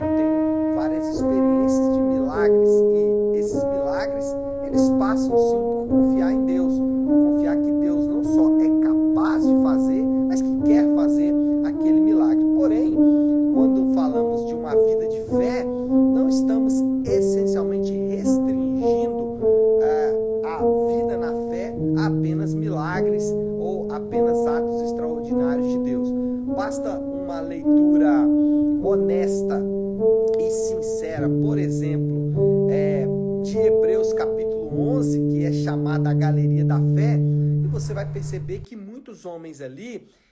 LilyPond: \new Staff \with { instrumentName = "tuba" } { \time 4/4 \tempo 4 = 51 dis'4 c'4 gis4 cis'4 | c'8 ais8 c'4 d'4 dis'4 | c'4 d'4 dis'4 d'8 c'8 | ais8 a8 b8 c'4 g4 c'8 |
ais8 a4 ais4 dis4 gis8~ | gis8 ais4 b4 cis'4 d'8~ | d'8 g4 a4 d4 g8~ | g8 a4 d2~ d8 | }